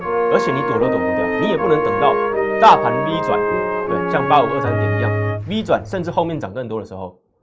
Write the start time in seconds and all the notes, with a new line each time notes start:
0.00 A#3 F4 A#4 C#5
0.79 C4 D#4 D#5
1.17 A4
1.57 A#3 F4 A#4 C#5
1.97 G#3
2.31 G3 D#4 D#5
2.72 C#5
3.09 G#3 G#4 C5
3.50 F#3
3.86 F3 C#4 C#5
4.25 C#3
4.63 G#2 D#5